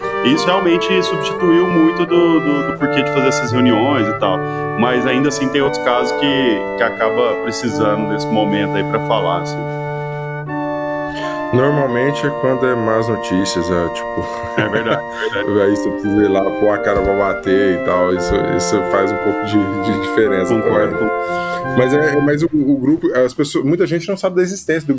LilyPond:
<<
  \new Staff \with { instrumentName = "trumpet" } { \time 4/4 \tempo 4 = 86 d''4 cis''4 d''4 e''4 | f''4 e''4 d''2 | fis''4 e''2 fis''4~ | fis''2. a''4~ |
a''4 ais''2.~ | ais''2. g''4 | f''4 e''4 f''2~ | f''4 e''4 f''4 g''4 | }
  \new Staff \with { instrumentName = "horn" } { \time 4/4 ais'4 a'2 b'8 cis''8 | d''4 cis''4 a'2 | b'2 a'2~ | a'2. d''4 |
dis''4 d''2.~ | d''2 c''4 ais'8 c''8 | d''4 c''2. | ais'4 c''2. | }
  \new Staff \with { instrumentName = "trombone" } { \time 4/4 g'8 f'8 e'4 f'4 g'4 | a'4. g'8 fis'4. e'8 | d'2 cis'4 d'4~ | d'2. fis'4 |
f'1~ | f'2 g'2~ | g'2 a'2 | f'4 g'4 f'2 | }
  \new Staff \with { instrumentName = "tuba" } { \time 4/4 g4 a8 g8 f4 e4 | d4 a,4 d4 d'8 cis'8 | b8 a8 g4 a4 d4~ | d2. d'4~ |
d'8 c'8 ais2.~ | ais2 dis'8 d'8 dis'4 | ais4 c'4 f4 f'8 dis'8 | d'4 c'8 ais8 a8 f8 c4 | }
>>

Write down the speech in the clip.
E isso realmente substituiu muito do, do, do, porquê de fazer essas reuniões e tal. Mas ainda assim tem outros casos que, que acaba precisando desse momento aí para falar, assim. Normalmente é quando é más notícias, é tipo. É verdade, é verdade. Aí você precisa ir lá pôr a cara pra bater e tal. Isso, isso faz um pouco de, de diferença Concordo, também. Com... Mas, é, mas o, o, grupo, as pessoas, muita gente não sabe da existência do